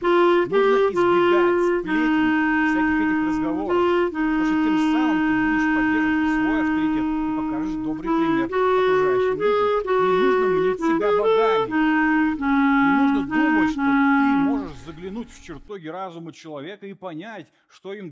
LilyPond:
\new Staff \with { instrumentName = "clarinet" } { \time 4/4 \tempo 4 = 131 f'4 g'4 f'2 | dis'1 | f'4 dis'2.~ | dis'1~ |
dis'4. e'4 fis'4.~ | fis'8 gis'4 fis'2 e'8 | gis'8 a'4 dis'4. cis'4~ | cis'4 dis'4 cis'2 | }